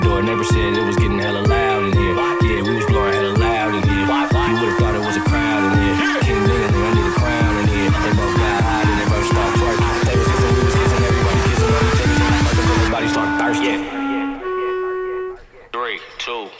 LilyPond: \new Staff \with { instrumentName = "clarinet" } { \time 4/4 \tempo 4 = 125 f'2. g'4 | f'4. g'16 gis'16 g'4 f'8 dis'8 | d'4 f'4. dis'8 d'4~ | d'4 g'4 f'4 dis'4 |
d'8 dis'8 f'4 dis'4 f'4~ | f'4 g'2. | a'4 d'4 e'4 d'4~ | d'4 cis'4 fis'2 | }